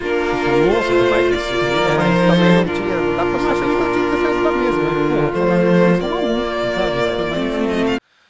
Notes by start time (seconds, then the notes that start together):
0.00 A#3 D4 F4 A#4
0.66 A3 F4 C5
1.31 A#3 D5
1.68 A#4
1.98 F3 D#4 C5
2.35 A4
2.65 A#2 D4 F4 A#4
4.67 D3
5.31 F3 A3 C5
6.00 A#3 D5
7.33 A3 C4
7.68 D#5
7.86 F5